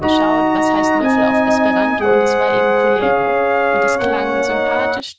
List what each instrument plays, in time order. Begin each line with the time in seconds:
0.00 tuba D#4, trombone F#4, horn D#5, trumpet A#5
1.00 tuba C4, trombone D#4, trumpet G#5
1.98 tuba G#3, trombone G#4, horn C5, trumpet F#5
3.00 tuba C#4, horn C#5, trumpet F5
3.99 tuba A#3, trombone C#4, trumpet F#5
4.48 trombone D#4